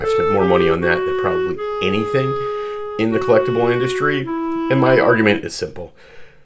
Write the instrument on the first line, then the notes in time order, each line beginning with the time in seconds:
clarinet
0.01 A4
0.38 G4
0.78 F#4
1.54 G#4
3.09 F#4
4.23 E4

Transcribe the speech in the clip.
I've spent more money on that than probably anything in the collectible industry. And my argument is simple